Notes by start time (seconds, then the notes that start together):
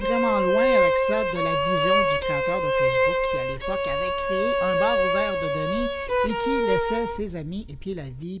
0.00 C5
1.35 C#5
2.21 C5
3.60 C#5
6.08 B4
6.28 A#4